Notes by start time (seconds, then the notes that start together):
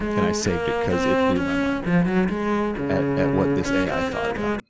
0.00 G#3
0.47 A#3
0.90 C4
1.36 C#4
1.85 F3
2.05 F#3
2.29 G#3
2.77 C#3
3.65 C#4
3.90 C4
4.12 A#3
4.36 G#3